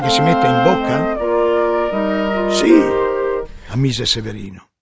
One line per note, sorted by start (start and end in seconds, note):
0.00 1.15 A3
0.00 1.19 C4
0.00 1.15 C5
0.00 0.76 F5
0.79 1.16 D#5
1.16 1.91 A#3
1.16 1.90 F4
1.16 3.46 A#4
1.16 1.91 D5
1.90 2.67 G3
1.90 2.28 D#4
1.90 2.67 D#5
2.34 2.68 F4
2.68 3.46 D#3
2.68 3.44 G4
2.68 3.44 C5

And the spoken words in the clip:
che si mette in bocca? Sì, ammise Severino.